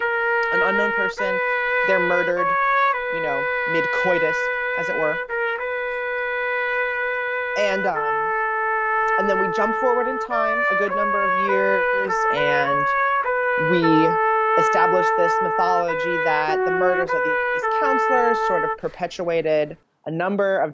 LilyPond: \new Staff \with { instrumentName = "trumpet" } { \time 4/4 \tempo 4 = 102 ais'2 b'2 | cis''4 b'2.~ | b'4 ais'8 b'2~ b'8~ | b'4. a'2~ a'8~ |
a'4. d''4 cis''4 b'8~ | b'8 a'8 b'8 cis''4 b'4 a'8~ | a'2. b'4 | fis'4 b'4 a'2 | }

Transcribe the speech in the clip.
an unknown person. They're murdered, you know, mid coitus, as it were. And um, and then we jump forward in time a good number of years, and we establish this mythology that the murders of these counselors sort of perpetuated a number of